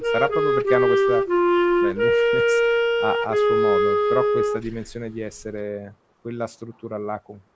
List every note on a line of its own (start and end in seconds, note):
0.00 0.29 A#4
0.29 0.62 G#4
0.64 1.26 G4
1.26 1.92 F4
1.96 3.28 A#4
3.29 4.61 G#4